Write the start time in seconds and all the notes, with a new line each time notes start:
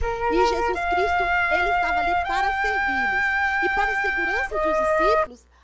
0.01 A#4
0.74 F5
2.24 G5
4.50 D#5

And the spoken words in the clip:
E Jesus Cristo, ele estava ali para servi-los. E para a segurança dos discípulos,